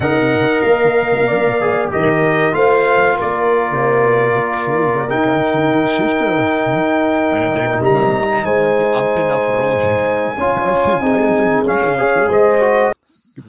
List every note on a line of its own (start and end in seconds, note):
0.00 0.63 D#4
0.00 1.61 A#4
0.00 1.27 D#5
0.00 0.61 F#5
0.61 1.91 A#3
0.61 1.89 F5
1.27 1.91 D5
1.61 1.90 G#4
1.90 2.52 D#3
1.90 2.52 G4
1.90 2.55 A#4
1.90 2.54 D#5
2.52 3.16 A3
2.52 5.07 F4
2.52 3.16 C5
2.52 3.18 F5
3.16 5.09 A#3
3.16 8.42 A#4
3.16 5.09 D5
5.09 7.80 D#4
5.09 10.36 D#4
5.09 7.81 G5
7.80 8.43 G3
7.80 8.45 A#5
8.43 10.35 G#3
8.43 10.36 C5
8.43 11.64 G#5
10.37 11.00 C#4
10.37 11.01 F4
10.37 11.01 C#5
11.00 11.63 C4
11.00 11.64 D#4
11.00 11.98 G#4
11.63 12.27 C#4
11.63 11.98 C#4
11.63 12.31 F5
11.98 12.60 G#4
11.98 12.29 C#5
12.29 12.93 G#3
12.29 12.92 C5
12.29 12.93 D#5
12.60 12.92 F#4